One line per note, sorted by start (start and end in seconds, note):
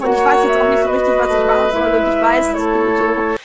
0.00 0.86 A#3
0.00 1.72 F#4
0.00 0.85 C#5
0.00 0.45 F#5
0.47 0.87 E5
0.85 1.28 B3
0.85 2.54 B4
0.85 1.71 D#5
1.28 1.70 A3
1.71 2.55 G#3
1.71 3.37 E4
1.71 2.54 E5
2.54 3.37 A3
2.54 3.37 A4
2.54 3.37 C#5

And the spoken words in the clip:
Und ich weiß jetzt auch nicht so richtig, was ich machen soll. Und ich weiß, dass du so